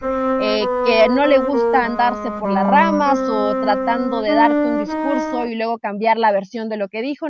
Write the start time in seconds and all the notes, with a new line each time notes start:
0.01 C4
0.59 B3
1.22 C4
1.52 A#3
1.82 G#3
2.42 G3
3.03 C4
4.26 D4
4.86 D#4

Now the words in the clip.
eh, que no le gusta andarse por las ramas o tratando de darte un discurso y luego cambiar la versión de lo que dijo.